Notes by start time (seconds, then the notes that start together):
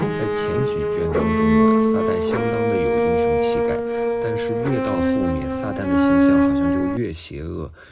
0.00 G#3
1.17 A3
2.35 A#3
4.67 C4
5.83 C#4